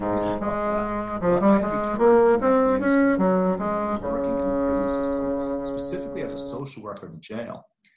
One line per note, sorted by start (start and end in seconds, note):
0.00 0.40 G#2
0.40 1.20 G#3
1.21 1.40 F3
1.40 1.60 G3
1.61 1.98 G#3
1.98 2.38 A#3
2.40 2.79 C4
2.79 3.18 C#4
3.18 3.58 F#3
3.58 3.98 G#3
4.01 6.60 C#3